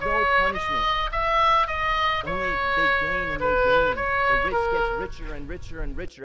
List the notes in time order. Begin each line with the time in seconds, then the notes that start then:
0.00 C#5
0.53 D#5
1.11 E5
1.67 D#5
2.25 C#5
3.39 B4
3.96 C#5
4.51 A#4